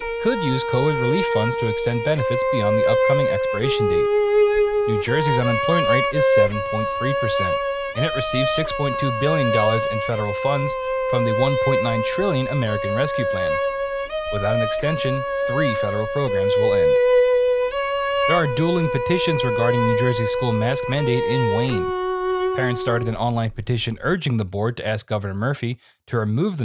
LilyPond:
\new Staff \with { instrumentName = "violin" } { \time 4/4 \tempo 4 = 83 ais'2. c''4~ | c''4 gis'2 ais'8 cis''8~ | cis''8 c''8 cis''2 dis''4 | cis''2 c''2~ |
c''4. cis''2 dis''8~ | dis''8 cis''2 b'4.~ | b'8 cis''4 b'2~ b'8~ | b'4 ais'4 fis'2 | }